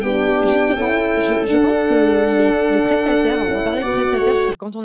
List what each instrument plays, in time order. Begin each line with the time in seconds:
0.00 tuba B3, horn D4, viola G4, violin G5
0.75 tuba C#4, horn E4, viola A4
1.46 horn D4, tuba D4, violin F#5
3.45 tuba C#4, horn E4
3.81 tuba B3, horn F#4, viola D5
4.15 tuba A3, viola C#5